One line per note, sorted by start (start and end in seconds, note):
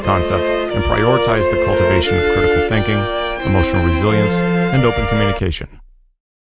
0.00 0.69 A3
0.00 3.40 F4
0.00 0.67 C5
0.00 0.69 D#5
0.69 1.37 A#3
0.69 1.37 A#4
0.69 1.35 D5
1.35 2.04 A3
1.35 2.02 C5
1.35 1.71 C5
1.71 2.04 A#4
2.02 2.71 D4
2.02 2.71 A4
2.02 2.70 F5
2.70 3.41 A#3
2.70 3.38 D5
2.70 4.05 G5
3.38 4.08 C4
3.38 4.06 E4
3.38 4.73 C5
4.05 4.73 F3
4.05 4.73 A4
4.05 5.39 F5
4.73 5.39 A#3
4.73 5.39 A#4
4.73 5.39 D5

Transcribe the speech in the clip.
concept and prioritize the cultivation of critical thinking, emotional resilience, and open communication.